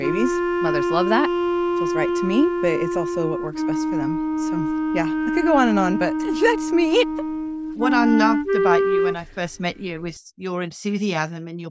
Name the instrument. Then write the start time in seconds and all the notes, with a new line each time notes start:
clarinet
0.00 F4
3.51 D#4
7.76 D4
8.44 G4